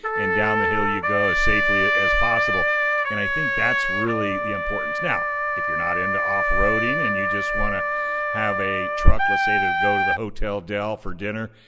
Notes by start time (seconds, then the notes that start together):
0.03 A4
1.02 D5
3.04 C#5
4.07 D5
9.18 G5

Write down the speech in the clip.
and down the hill you go as safely as possible. And I think that's really the importance. Now, if you're not into off roading and you just want to have a truck, let's say to go to the Hotel Del for dinner